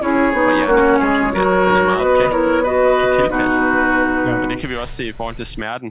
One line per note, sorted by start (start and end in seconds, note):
0.00 0.32 C#4
0.00 0.32 E4
0.00 0.67 G#4
0.00 1.98 C#5
0.32 0.65 B3
0.32 0.65 D#4
0.66 0.98 A#3
0.66 1.33 C#4
0.66 0.99 F#4
0.99 1.34 G#3
0.99 1.32 G#4
1.33 2.00 F#3
1.33 2.30 F#4
1.33 1.97 A#4
1.97 3.30 B3
1.97 2.30 B4
1.97 2.31 D#5
2.30 2.63 E4
2.30 2.62 A#4
2.30 2.64 C#5
2.62 3.28 F#4
2.62 3.28 B4
2.62 3.30 D#5
3.28 4.62 B2
3.28 4.60 D#4
3.28 4.62 F#4
3.28 4.61 B4